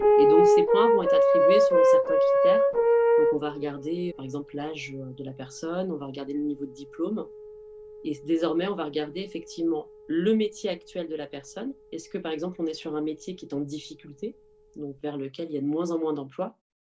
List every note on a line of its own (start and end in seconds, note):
0.00 0.67 G#4
0.67 1.01 A#4
1.03 1.70 C#5
1.70 2.04 C5
2.05 2.73 C#5
2.73 3.40 A#4
3.40 14.99 G#4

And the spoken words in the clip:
Et donc, ces points vont être attribués selon certains critères. Donc, on va regarder, par exemple, l'âge de la personne, on va regarder le niveau de diplôme. Et désormais, on va regarder effectivement le métier actuel de la personne. Est-ce que, par exemple, on est sur un métier qui est en difficulté, donc vers lequel il y a de moins en moins d'emplois